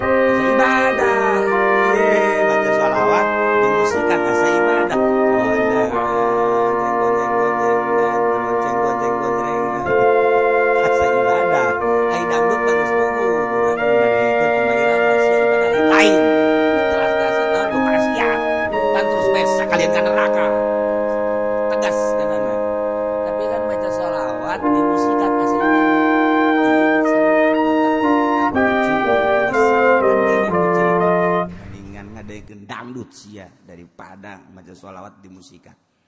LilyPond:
<<
  \new Staff \with { instrumentName = "trumpet" } { \time 4/4 \tempo 4 = 61 dis''4. d''8 dis''4 c''4 | ais'4 dis''4 d''2~ | d''2 f''2 | d''2 f''2 |
g''2 gis''4 ais''4 | gis''1~ | gis''2 g''4. dis''8 | ais''4 g''4 f''8 dis''8 d''8 dis''8 | }
  \new Staff \with { instrumentName = "horn" } { \time 4/4 c''4 ais'2 gis'4 | f'4 g'8 a'8 ais'2~ | ais'2 c''2 | ais'2 d''2 |
dis''2. cis''4 | c''1~ | c''4 ais'2.~ | ais'4 dis''8 d''8 c''8 ais'8 a'4 | }
  \new Staff \with { instrumentName = "trombone" } { \time 4/4 g'4. f'8 dis'2 | d'4 dis'4 f'2~ | f'1~ | f'2 ais'2~ |
ais'2 dis'2~ | dis'1~ | dis'4 f'2 dis'4~ | dis'8 f'8 g'4 c'4 f'4 | }
  \new Staff \with { instrumentName = "tuba" } { \time 4/4 c'4 g2 gis4 | ais4 c'4 ais2~ | ais2 a2 | ais1 |
dis'4 cis'4 c'8 ais8 gis8 g8 | gis1~ | gis4 d'4 dis'2~ | dis'8 d'8 c'8 ais8 a8 g8 f4 | }
>>